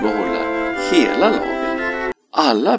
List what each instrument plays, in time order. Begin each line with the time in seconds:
0.00 bassoon A3, cello E4, flute C5, trumpet F5
0.72 bassoon B3, cello D4, flute G4
1.41 bassoon C4, cello E4, trumpet E5
1.78 cello F4, flute A4
1.93 cello F#4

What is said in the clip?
vi hålla hela lagen, alla